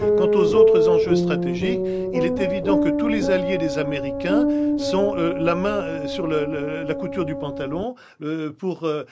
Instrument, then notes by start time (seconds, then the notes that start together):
tuba
0.00 G#3
0.52 A3
1.06 F3
1.60 F#3
2.13 B3
2.36 C#4
2.66 D4
3.21 C#4
4.27 D4
4.77 C#4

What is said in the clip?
Quant aux autres enjeux stratégiques, il est évident que tous les alliés des Américains sont euh, la main euh, sur le, la couture du pantalon euh, pour